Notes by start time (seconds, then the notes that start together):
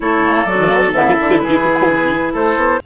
0.00 A3 E4 A4 C#5
0.44 F#3 F#4 D5
0.93 C#3 E4 E5
1.20 D3
1.39 E3 G#4 B4
2.33 A3 A4 C5
2.56 B3